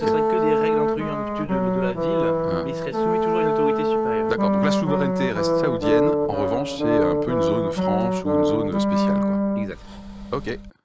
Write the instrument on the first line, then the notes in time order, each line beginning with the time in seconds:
bassoon
0.00 A3
0.97 G#3
1.47 F#3
1.94 E3
2.92 A3
4.36 G3
4.84 F#3
5.33 E3
5.79 D3
6.29 C#3
6.77 D3
7.25 E3
7.75 F#3
8.23 D3
8.71 G3